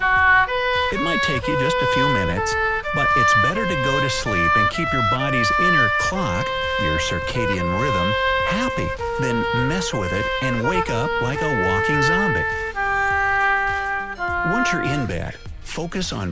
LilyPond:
\new Staff \with { instrumentName = "oboe" } { \time 4/4 \tempo 4 = 127 fis'4 b'4 cis''4 b'4~ | b'4 a'4 d''4. c''8~ | c''4 d''4 e''4 d''4~ | d''4 c''2~ c''8 b'8 |
c''2. ais'4~ | ais'4 c''4. ais'16 a'16 ais'4 | a'2. g'4~ | g'2 f'2 | }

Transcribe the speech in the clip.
It might take you just a few minutes, But it's better to go to sleep and keep your body's inner clock, your circadian rhythm, happy than mess with it and wake up like a walking zombie. Once you're in bed, focus on